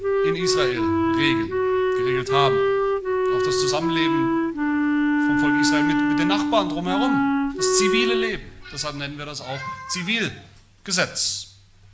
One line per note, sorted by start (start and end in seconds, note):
0.00 0.36 G4
0.36 0.73 F#4
0.73 1.47 E4
1.47 2.23 F#4
2.25 3.01 G4
3.01 3.77 F#4
3.77 4.53 E4
4.53 6.81 D4
6.84 7.54 C#4
7.54 8.30 F#4